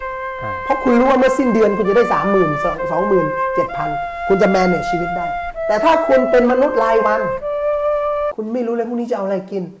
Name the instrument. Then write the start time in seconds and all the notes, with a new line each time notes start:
flute
0.00 C5
1.83 D5
2.77 C5
3.68 F5
5.54 E5
6.47 C5
7.40 D5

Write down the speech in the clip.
อ่าเพราะคุณรู้ว่าเมื่อสิ้นเดือนคุณจะได้สามหมื่นสองหมื่นเจ็ดพันคุณจะแมนเนี่ยชีวิตได้แต่ถ้าคุณเป็นมนุษย์รายวันคุณไม่รู้เลยพรุ่งนี้จะเอาอะไรกิน